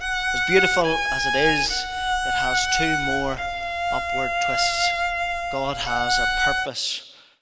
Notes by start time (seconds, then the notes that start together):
0.00 F#5
0.84 G#5
1.69 F#5
3.37 F5
5.84 F#5